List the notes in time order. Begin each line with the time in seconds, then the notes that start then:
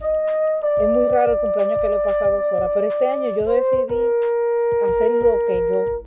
0.00 D#5
0.62 D5
3.45 C5
3.88 A#4